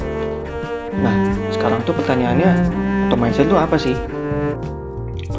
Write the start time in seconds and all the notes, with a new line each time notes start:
0.00 A3
0.48 A#3
0.91 G3
1.36 A3
1.81 A#3
2.25 F3
2.73 G3
3.18 A3
3.64 A#3
4.11 D3